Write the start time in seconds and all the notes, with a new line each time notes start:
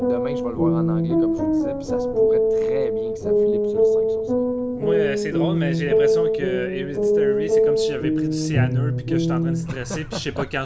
0.00 B3
0.57 E3
1.10 E4
1.38 D#4
1.60 C#4
1.88 B3
2.13 A3
3.24 G#3
3.74 A3
4.28 B3
4.81 G#3
5.31 E3
5.88 A3
6.40 F#3
6.95 G#3
7.48 A3
8.00 D#3
8.54 B2
9.07 E3